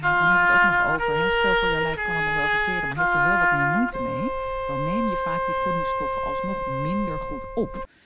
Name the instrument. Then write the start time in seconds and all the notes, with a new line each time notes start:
oboe
0.02 F4
0.98 A#4
1.97 G#4
2.95 F4
3.93 C5